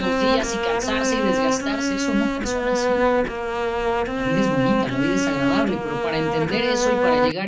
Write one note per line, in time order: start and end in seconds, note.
0.00 0.41 C4
0.42 0.82 A#3
0.82 1.60 C4
1.60 2.41 C#4
2.44 3.25 B3
3.27 4.06 A#3
4.06 4.87 C4
4.89 5.67 C#4
5.67 6.48 A#3
6.49 7.30 B3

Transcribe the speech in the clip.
los días y cansarse y desgastarse. Eso no funciona así. La vida es bonita, la vida es agradable, pero para entender eso y para llegar